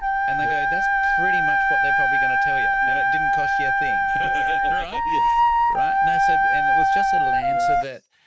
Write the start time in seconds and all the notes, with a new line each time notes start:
0.00 G5
4.91 A#5
5.74 G5
7.41 F5